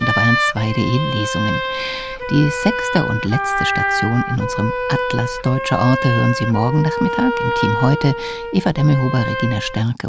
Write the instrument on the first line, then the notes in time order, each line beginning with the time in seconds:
oboe
0.00 D5
0.55 C5
2.19 B4
3.29 G4
4.38 B4
5.43 C5
6.52 A#4
8.75 C5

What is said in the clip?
unter bayern2.de Lesungen. Die sechste und letzte Station in unserem Atlas deutscher Orte hören Sie morgen Nachmittag im Team heute Eva Demmelhuber, Regina Stärke